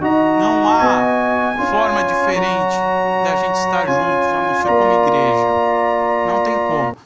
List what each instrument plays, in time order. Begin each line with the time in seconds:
0.00 tuba D#4, trombone F#4, horn D#5, trumpet A#5
0.79 tuba B3, trumpet G#5
1.57 tuba C#4, trombone F4, horn C#5
2.33 tuba F#3, trombone F#4, trumpet A#5
3.86 tuba C#4, trombone F4, trumpet G#5
4.62 tuba A#3, horn D5, trumpet A#5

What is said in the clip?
Não há forma diferente da gente estar juntos, a não ser como igreja. Não tem como.